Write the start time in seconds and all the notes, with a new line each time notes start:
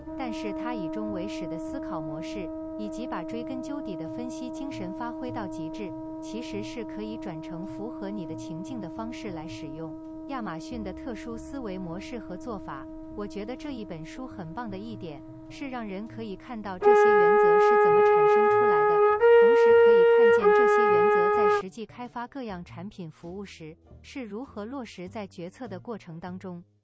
0.00 D#4
16.82 G#4
19.19 A#4
20.41 G#4